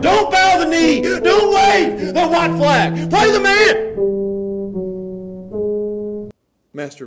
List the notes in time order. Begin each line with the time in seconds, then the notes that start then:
0.00 C#4
0.80 B3
1.20 A3
1.59 G#3
1.98 F#3
2.38 E3
3.17 B3
3.55 A3
3.95 G3
4.73 F#3
5.51 G#3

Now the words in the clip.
Don't bow the knee. Don't wave the white flag. Play the man. Master